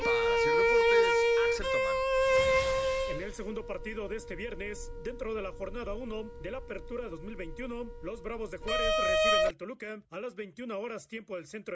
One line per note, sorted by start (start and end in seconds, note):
0.00 1.58 A#4
1.62 3.20 C5
3.20 8.67 A#4
8.67 9.46 D#5